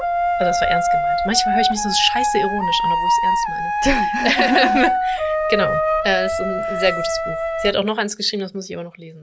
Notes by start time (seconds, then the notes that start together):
0.00 F5
1.30 F#5
1.75 G#5
2.59 A#5
3.45 G#5
4.33 F#5
5.18 D#5
6.01 E5